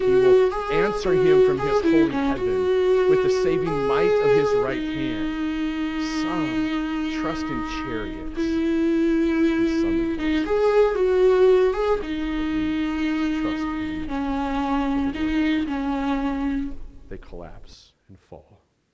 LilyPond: \new Staff \with { instrumentName = "viola" } { \time 4/4 \tempo 4 = 115 fis'4 gis'4 fis'4 gis'8 e'8 | cis'8 fis'2~ fis'8 gis'4~ | gis'4 dis'2.~ | dis'1 |
e'2.~ e'8 dis'8 | gis'4 fis'4. gis'8 dis'4~ | dis'2. cis'4~ | cis'4 dis'4 cis'2 | }